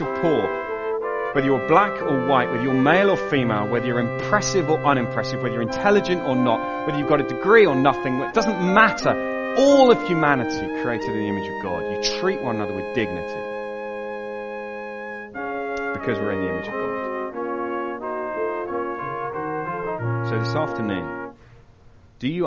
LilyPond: <<
  \new Staff \with { instrumentName = "trumpet" } { \time 4/4 \tempo 4 = 90 c''4. d''8 e''4 d''4~ | d''4 e''2.~ | e''8 g''2. gis''8~ | gis''8 g''8 f''8 dis''4 f''4 g''8 |
gis''8 ais''4 gis''2~ gis''8~ | gis''2. f''4 | dis''2 cis''4 c''4 | cis''4 c''4 ais'2 | }
  \new Staff \with { instrumentName = "horn" } { \time 4/4 g'4 a'8 b'8 c''2 | b'4 c''2.~ | c''1~ | c''8 d''4 c''4. ais'4~ |
ais'4. c''2~ c''8~ | c''2. gis'4 | ais'4 gis'8 fis'8 f'4 fis'8 f'8~ | f'8 ais'4 a'8 f'2 | }
  \new Staff \with { instrumentName = "trombone" } { \time 4/4 e'4. f'8 g'4 a'4 | g'1~ | g'8 e'4 f'4 g'4 f'8~ | f'8 d'4 g'4 f'4 dis'8~ |
dis'1~ | dis'2. cis'4~ | cis'4 c'4 cis'4 dis'4 | cis'8 f'8 fis'8 f'16 dis'16 cis'2 | }
  \new Staff \with { instrumentName = "tuba" } { \time 4/4 c'8 b8 a4 g4 f4 | g4 c2.~ | c8 c'4 d'4 e'4 f'8~ | f'8 b4 c'4 d'4 dis'8~ |
dis'8 g4 gis2~ gis8~ | gis2. cis'4 | g4 gis4 ais4. a8 | ais8 cis8 dis8 f8 ais,4 ais4 | }
>>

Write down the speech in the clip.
or poor, whether you're black or white, whether you're male or female, whether you're impressive or unimpressive, whether you're intelligent or not, whether you've got a degree or nothing, it doesn't matter. All of humanity created in the image of God. You treat one another with dignity because we're in the image of God. So this afternoon, do you